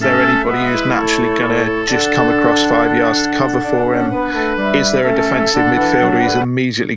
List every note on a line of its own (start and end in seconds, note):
0.00 0.46 A3
0.00 0.46 C#4
0.00 0.44 A4
0.00 0.90 E5
0.46 0.93 G#3
0.46 0.70 B3
0.46 0.93 B4
0.71 1.87 E4
0.90 1.41 A3
0.90 4.09 A4
0.90 1.83 C#5
1.42 1.87 A2
1.87 3.61 D3
1.87 5.02 D4
1.87 4.59 F#5
3.61 3.85 D4
3.89 4.12 C#4
4.10 4.33 B3
4.10 5.03 B4
4.33 4.56 A3
4.56 5.03 G3
4.56 5.51 E5
5.02 5.50 A3
5.02 5.49 C#4
5.02 6.20 A4
5.51 5.74 D3
5.51 6.45 D4
5.51 6.45 F#5
5.74 5.97 E3
6.01 6.23 F#3
6.21 6.45 D3
6.21 6.44 B4